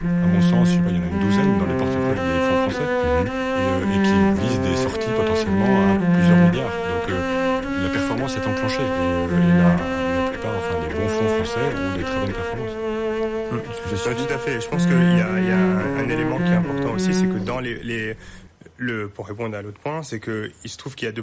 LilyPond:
\new Staff \with { instrumentName = "cello" } { \time 4/4 \tempo 4 = 110 f2 g4 c4 | c'4 b4 c'4 g4 | c4 a4 g4 f4 | ais4 c'4 cis'4 c'4~ |
c'4 f4 c'4 ais4 | a4 ais8 cis'8 c'8 ais8 a4~ | a4 ais2 f4 | fis4 cis8 dis8 f8 cis8 fis4 | }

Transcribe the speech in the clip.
à mon sens, je sais pas, il y en a une douzaine dans les portefeuilles des fonds français Mhm. et, euh, et qui visent des sorties potentiellement à plusieurs milliards. Donc euh, la performance est enclenchée et, euh, et la, la plupart, enfin les bons fonds français ont des très bonnes performances. Je suis Non, tout à fait. Je pense qu'il y a, il y a un, un élément qui est important aussi, c'est que dans les, les le pour répondre à l'autre point, c'est que il se trouve qu'il y a de